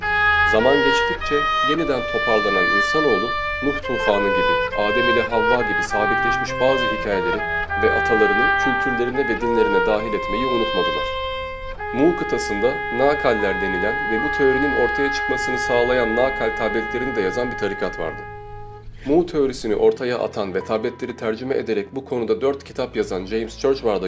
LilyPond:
\new Staff \with { instrumentName = "oboe" } { \time 4/4 \tempo 4 = 102 gis'4 ais'4 dis''4 d''4~ | d''2~ d''8 c''8 b'4 | c''4 ais'8 gis'8 g'4 c''4 | ais'8 gis'8 g'2~ g'8 gis'8 |
ais'4 c''2. | gis'1~ | gis'1~ | gis'1 | }